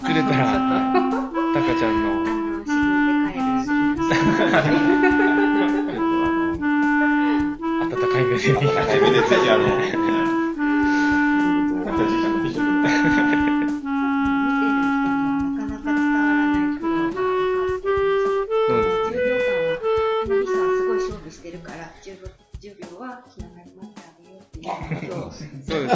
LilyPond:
\new Staff \with { instrumentName = "clarinet" } { \time 4/4 \tempo 4 = 91 c'2 e'2 | d'4 c'8 d'8 e'4 d'4~ | d'4 e'4 d'4. e'8 | fis'8. g'16 a'8 g'8 fis'4 e'4 |
d'2 e'4 d'4~ | d'4 cis'2. | d'4. e'8 fis'4 g'4 | a'4 b'4 a'8. g'16 fis'4 | }